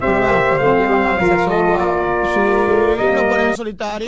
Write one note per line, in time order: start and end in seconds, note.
0.00 0.27 C4
0.00 0.59 G4
0.00 1.19 C5
0.00 0.58 E5
0.27 0.57 A#3
0.58 0.86 A3
0.58 1.18 C4
0.58 1.47 F5
0.86 1.16 G3
1.18 1.76 F3
1.18 2.96 F4
1.18 1.48 A#4
1.48 1.78 A4
1.48 1.78 D#5
1.76 2.65 A#3
1.76 3.55 A#4
1.76 2.96 D5
2.66 2.96 A3
2.96 3.55 G3
2.96 3.55 A#3
2.96 3.55 D#5